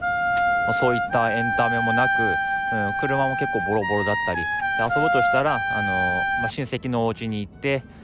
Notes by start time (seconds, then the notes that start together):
0.00 F5
1.09 G5
3.81 A#5
4.33 G#5
4.60 G5
4.88 F5
5.44 G5